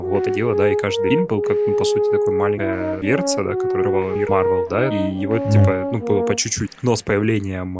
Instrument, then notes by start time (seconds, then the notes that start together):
horn
0.00 F#4
0.42 G#4
0.86 A#4
1.30 G#4
2.57 E4
2.76 D#4
3.01 C#4
3.42 F#4
4.06 G#4
4.26 A#4
4.71 D#4
5.15 C#4
5.98 A#3